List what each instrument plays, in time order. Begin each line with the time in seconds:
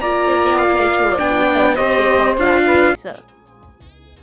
0.00 cello A#3, viola F4, saxophone D5, trumpet A#5
0.58 trumpet F5
1.18 cello B3, viola D4, trumpet G5
1.75 cello C4, viola G4, saxophone C5, trumpet D#5
2.37 cello D4, viola F4, trumpet F5
2.65 saxophone B4